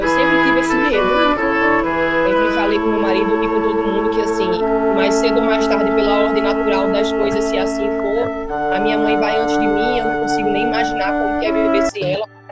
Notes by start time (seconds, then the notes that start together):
0.00 E3 E4 G#4 B4
0.68 A4
0.89 B2 B4 D5
0.95 F#4
1.15 E4
1.24 D4
1.34 C#3 E4 A4
1.41 C#5
1.59 D3
1.83 E3 G#4 B4
2.29 G#3 B4
2.73 A3 A4 C#5
4.58 C#4 E5
8.47 D3 D4 F#5
11.01 D4
11.42 C#4 E4 E5